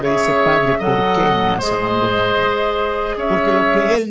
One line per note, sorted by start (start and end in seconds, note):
0.00 0.79 C#3
0.00 0.79 G#4
0.00 0.78 C#5
0.00 0.81 E5
0.78 1.58 F#3
0.78 1.58 A4
0.78 1.57 D#5
0.78 1.60 F#5
1.57 3.16 G#3
1.57 3.96 G#4
1.57 3.15 C5
1.57 3.19 D#5
3.16 3.95 C#4
3.16 3.96 C#5
3.16 3.96 E5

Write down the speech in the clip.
le dice, Padre, ¿por qué me has abandonado? porque lo que él